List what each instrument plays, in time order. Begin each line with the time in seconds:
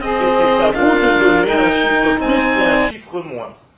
0.00 cello C4, saxophone G#4, horn C5, oboe D#5
0.73 cello D4, saxophone F4, horn A#4, oboe F5
1.44 saxophone D#4, cello D#4, oboe G5
2.19 cello C4, horn C5, oboe G#5
2.57 horn D5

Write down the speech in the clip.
et c'est à vous de donner un chiffre plus et un chiffre moins.